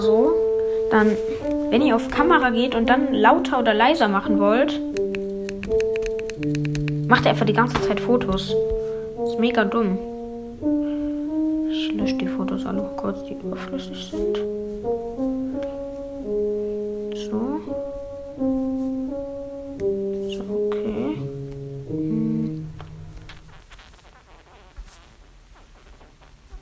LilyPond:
\new Staff \with { instrumentName = "tuba" } { \time 4/4 \tempo 4 = 85 a2 d'8 c'8 b4 | c'4 cis'4 d'4 g4 | a4 d2 g4 | a4 ais2 d'4 |
dis'4 c'4 cis'4 fis4 | gis4 ais8 c'8 cis'4 gis4~ | gis4 cis'4 c'4 cis'4 | g4 gis4 cis4 dis4 | }